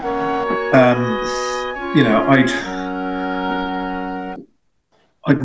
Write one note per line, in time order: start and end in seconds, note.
0.00 0.88 A#3
0.00 0.44 C#4
0.00 0.89 C#5
0.00 0.43 F#5
0.44 1.75 F#4
0.44 2.62 G#5
0.89 1.75 B3
0.89 1.74 D#5
1.74 2.62 C#4
1.74 2.63 F4
1.74 2.17 C#5
2.20 2.63 G#4
2.63 4.36 F#3
2.63 4.36 C#4
2.63 4.36 A#4
2.63 4.36 F#5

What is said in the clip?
um, you know, I'd I'd